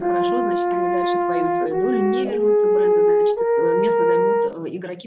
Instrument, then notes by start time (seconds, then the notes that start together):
horn
0.01 F4
1.70 F#4
2.28 G#4
3.37 A#4